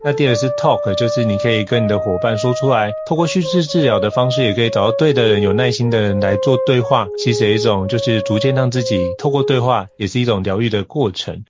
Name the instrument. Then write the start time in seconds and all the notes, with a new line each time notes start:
horn
0.00 A4
0.24 D5
1.69 D#5
3.15 C#5
3.41 C5
3.66 C#5
4.10 D#5
4.61 C#5
5.06 G#4
5.80 A#4
6.06 C5
6.77 C#5
7.02 G#4
7.75 C#5
8.73 C5
9.19 G#4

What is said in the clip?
那第二个是 Talk，就是你可以跟你的伙伴说出来，透过叙事治疗的方式，也可以找到对的人，有耐心的人来做对话，其实有一种就是逐渐让自己透过对话，也是一种疗愈的过程。